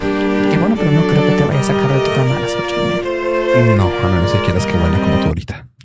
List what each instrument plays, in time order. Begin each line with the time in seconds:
0.00 cello G3, viola A#3, violin D4 G4
0.75 cello F#3, viola D4, violin A4 D5
1.50 cello G3, viola G4, violin A#4 D#5
1.91 cello A3
2.26 cello A#3, viola F4, violin D5
3.03 cello A3, violin C5
3.77 cello A#3, violin A#4 D5
4.16 cello G#3
4.56 cello G3, viola A#3, violin D#5
4.93 viola C4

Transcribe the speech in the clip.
Qué bueno, pero no creo que te vaya a sacar de tu cama a las ocho y media. No, a menos si quieras que huela como tú ahorita.